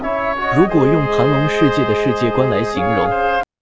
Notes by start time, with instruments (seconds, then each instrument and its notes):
0.00 tuba C#4, trombone E4, oboe C#5, flute E5
0.37 trombone F#4, flute D#5
0.69 tuba G#3, trombone G#4, oboe C5
2.74 tuba C#4, oboe C#5, flute F5
3.10 oboe C5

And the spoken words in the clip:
如果用盘龙世界的世界观来形容，